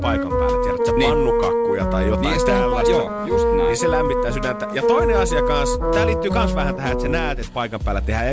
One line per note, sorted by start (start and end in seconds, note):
0.00 0.25 C#4
0.28 0.77 B3
0.77 1.77 A#3
1.79 2.28 F#3
2.28 2.78 B3
2.79 3.04 A#3
3.04 3.28 G#3
3.28 3.77 A#3
3.77 4.27 B3
4.27 4.77 G#3
4.80 5.27 A#3
5.27 5.77 B3
5.79 6.27 E3
6.27 6.77 F#3
6.81 7.31 B2